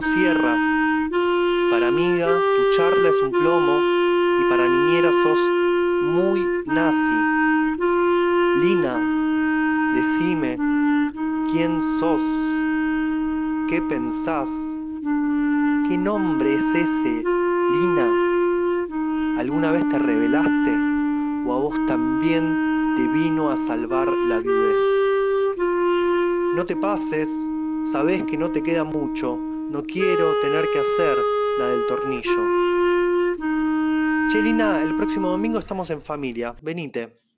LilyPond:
\new Staff \with { instrumentName = "clarinet" } { \time 4/4 \tempo 4 = 54 dis'4 f'4 g'4 f'4~ | f'2 dis'4 f'4 | dis'4. d'8 dis'2~ | dis'4. d'4 dis'4 f'8~ |
f'4 dis'8 d'2 dis'8~ | dis'4. f'8 g'4 f'4 | dis'2. gis'4~ | gis'4 f'4 dis'2 | }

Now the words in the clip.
cierra. Para amiga, tu charla es un plomo y para niñera sos muy nazi. Lina, decime, ¿quién sos? ¿Qué pensás? ¿Qué nombre es ese, Lina? ¿Alguna vez te revelaste o a vos también te vino a salvar la viudez? No te pases, sabés que no te queda mucho, no quiero tener que hacer la del tornillo. Chelina, el próximo domingo estamos en familia, venite,